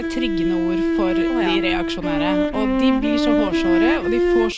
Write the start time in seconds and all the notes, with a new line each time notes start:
0.00 E4
2.02 D4
2.53 C4
3.01 D4
3.50 E4
4.01 F4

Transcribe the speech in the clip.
et tryggende ord for oh, ja. de reaksjonære. Og de blir så hårsåre, og de får